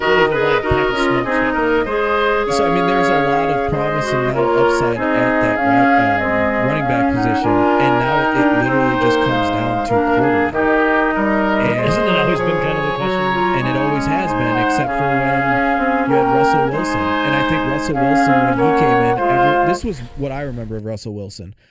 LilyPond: <<
  \new Staff \with { instrumentName = "flute" } { \time 4/4 \tempo 4 = 97 dis''1 | f''2 dis''4 cis''4 | dis''4 f''4 dis''4 f''8 fis''8 | gis''4 g''2 f''4~ |
f''4 dis''2. | gis''4 ais''4 gis''4. fis''8 | f''2 g''4 gis''4~ | gis''4 f''4 fis''4 f''4 | }
  \new Staff \with { instrumentName = "oboe" } { \time 4/4 ais'8 b'8 ais'4 gis'8 ais'8 c''4 | cis''2 c''4 ais'4 | gis'1 | ais'2 c''2 |
ais'8 gis'8 g'4 ais'4 c''4 | cis''2. c''4 | gis'2 ais'4 c''4~ | c''4 gis'4 cis''4 c''4 | }
  \new Staff \with { instrumentName = "clarinet" } { \time 4/4 fis'8 gis'8 fis'8 f'8 dis'4 gis'4~ | gis'2~ gis'8 fis'8 f'4 | dis'4 cis'4 gis4 cis'8 dis'8 | f'4 dis'2. |
d'4 dis'2 gis'4~ | gis'4 fis'8 f'8 dis'8 cis'8 dis'4 | cis'2. dis'4~ | dis'4 cis'2 f'4 | }
  \new Staff \with { instrumentName = "bassoon" } { \time 4/4 dis4 dis'8 cis'8 c'8 ais8 gis4 | cis'2 gis4 ais4 | c'4 cis'4 c'4 cis'4 | d'4 dis'8 d'8 c'8 ais8 gis4 |
ais4 dis4 g4 gis8 fis8 | f4 fis4 gis2 | cis4 cis'8 c'8 ais4 gis4~ | gis4 cis'8 c'8 ais4 gis4 | }
>>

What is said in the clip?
Can't even buy a pack of smokes yet, Rowdy. So I mean, there's a lot of promise and now upside at that wide um, running back position, and now it, it literally just comes down to quarterback. And Isn't it always been kind of the question, right? and it always has been, except for when you had Russell Wilson. And I think Russell Wilson, when he came in, every this was what I remember of Russell Wilson.